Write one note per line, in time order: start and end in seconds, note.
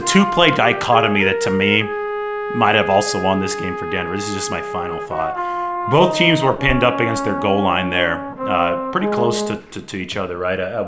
0.00 0.60 F4
0.61 0.90 G4
0.90 1.19 G#4
1.19 1.79 A#4
1.79 5.09 G#4
5.10 5.36 F#4
5.36 5.96 F4
5.99 6.56 D#4
6.56 8.36 C#4
8.36 8.96 C4
9.00 9.60 G#3